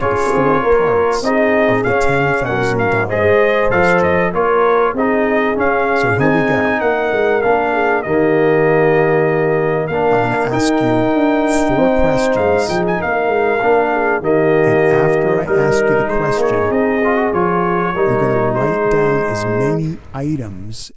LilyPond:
<<
  \new Staff \with { instrumentName = "trumpet" } { \time 4/4 \tempo 4 = 97 cis''2 dis''4 f''4 | fis''8 f''8 dis''4 f''8 dis''8 cis''4 | dis''4 f''4 gis''4 fis''4 | f''4 dis''2. |
f''4 g''2. | f''8 g''16 gis''16 f''2 dis''4~ | dis''4 ais'4 c''8 cis''8 dis''4 | cis''2 c''2 | }
  \new Staff \with { instrumentName = "horn" } { \time 4/4 gis'4 ais'4 gis'2 | ais'4 c''2 ais'4 | gis'2. ais'4~ | ais'8 gis'8 g'2. |
ais'2. c''4~ | c''8 gis'8 ais'4. gis'8 g'4~ | g'4 ais'4 gis'2~ | gis'4 ais'4 gis'2 | }
  \new Staff \with { instrumentName = "trombone" } { \time 4/4 f'2 dis'4 cis'4~ | cis'4 gis'4 a'4 f'4 | dis'4 cis'4 dis'2 | d'4 ais2. |
d'4 dis'2.~ | dis'2 d'4 ais4~ | ais4 dis'2~ dis'8 f'16 fis'16 | f'4 dis'2. | }
  \new Staff \with { instrumentName = "tuba" } { \time 4/4 cis'8 c'8 ais4 c'4 cis'4 | fis4 gis4 f4 ais4 | c'4 cis'4 c'4 ais8 gis8 | ais4 dis2. |
ais4 dis'4 d'4 c'4 | gis8 f8 ais8 gis8 ais4 dis4~ | dis4 g4 gis8 ais8 c'4 | f4 g4 gis2 | }
>>